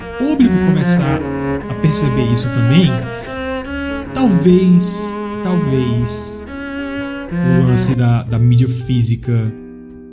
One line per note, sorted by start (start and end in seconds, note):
0.00 0.39 A#3
0.40 0.80 F#3
0.80 1.00 F3
1.00 1.20 D#3
1.20 1.60 C#3
1.61 2.42 G#3
2.42 2.83 C#4
2.85 3.02 C4
3.02 3.22 A#3
3.26 3.65 C4
3.65 4.05 C#4
4.06 4.46 C#3
4.46 6.47 G#3
6.47 7.28 C#4
7.30 7.67 F3
7.67 7.87 F#3